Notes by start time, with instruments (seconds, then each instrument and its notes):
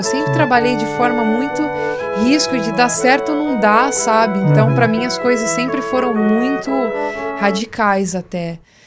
0.00 tuba A3, trombone E4, horn C#5, trumpet A5
0.50 tuba D3, trombone D4, horn A4, trumpet F#5
1.00 tuba D4
1.24 tuba C#4
1.49 tuba B3, horn B4
1.73 tuba A3
1.98 tuba G#3, trombone E4, trumpet G#5
2.22 tuba F#3
2.48 tuba E3
2.70 horn C#5
2.82 horn D#5
2.95 tuba A3, horn C#5, trumpet F#5
3.44 tuba B3, trombone D#4, horn B4
3.69 tuba A3
3.95 tuba G#3, trombone E4
4.18 tuba F#3
4.42 tuba B3, trombone D#4
4.65 tuba E3, trombone E4, trumpet G#5
4.95 tuba F#3, trumpet F#5
5.18 tuba G#3, trumpet E5
5.42 tuba E3
5.66 tuba A3, horn A4, trumpet C#5
5.92 tuba G#3
6.14 tuba F#3, trombone F#4, trumpet D#5
6.65 tuba G#3, trombone E4, horn B4, trumpet E5
6.92 trombone D4
7.13 tuba A3, trombone C#4, horn A4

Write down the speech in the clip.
Eu sempre trabalhei de forma muito risco de dar certo ou não dar, sabe? Então, Uhum. pra mim as coisas sempre foram muito radicais até.